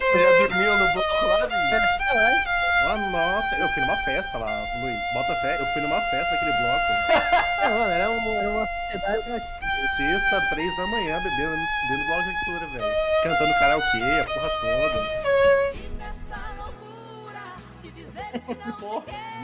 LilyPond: \new Staff \with { instrumentName = "violin" } { \time 4/4 \tempo 4 = 122 c''4 f''4 dis''4 f''4 | g''4 f''4 g''2~ | g''4 f''2.~ | f''1~ |
f''2.~ f''8 g''8~ | g''4. ais''4 gis''4.~ | gis''2 dis''4 f''4 | fis''8 f''8 dis''2 cis''4 | }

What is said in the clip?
Você já dormiu no bloco lá, Vini? É, fica lá e Ah, nossa, eu fui numa festa lá, Luiz. Bota fé, eu fui numa festa daquele bloco. É, mano, era, um, era uma sociedade criativa. Sexta, três da manhã, bebendo dentro do bloco de arquitetura, velho. Cantando karaokê, a porra toda. E nessa loucura de dizer que não quer.